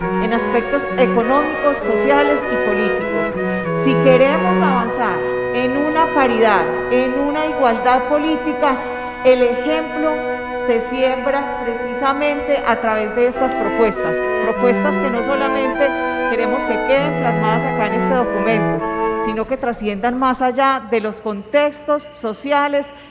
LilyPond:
<<
  \new Staff \with { instrumentName = "trumpet" } { \time 4/4 \tempo 4 = 99 cis''2 dis''4 e''4 | dis''4 e''8 dis''8 cis''2 | dis''1 | fis''1~ |
fis''1~ | fis''2 e''4 dis''4 | e''4 fis''8 g''16 a''16 g''4 fis''4 | e''2 d''4 cis''4 | }
  \new Staff \with { instrumentName = "flute" } { \time 4/4 ais'8 b'8 cis''2 b'4~ | b'2. ais'4 | b'1~ | b'1~ |
b'1~ | b'2 g'8 a'8 b'4~ | b'4 c''4 b'4. a'8 | gis'4. a'8 b'8 gis'8 a'4 | }
  \new Staff \with { instrumentName = "horn" } { \time 4/4 fis'2. gis'4 | fis'4 e'8 fis'8 gis'4 fis'4~ | fis'1 | dis'1~ |
dis'1~ | dis'2 e'4 fis'4 | g'8 fis'8 e'2 dis'4 | b2 e'2 | }
  \new Staff \with { instrumentName = "cello" } { \time 4/4 fis8 gis8 ais8 fis8 b8 ais8 gis8 ais8 | b8 ais8 gis8 fis8 e4 fis4 | b,1 | b1~ |
b1~ | b2 c'4 b8 a8 | g4 a4 b2 | e4. fis8 gis8 e8 a4 | }
>>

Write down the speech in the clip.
en aspectos económicos, sociales y políticos. Si queremos avanzar en una paridad, en una igualdad política, el ejemplo se siembra precisamente a través de estas propuestas, propuestas que no solamente queremos que queden plasmadas acá en este documento, sino que trasciendan más allá de los contextos sociales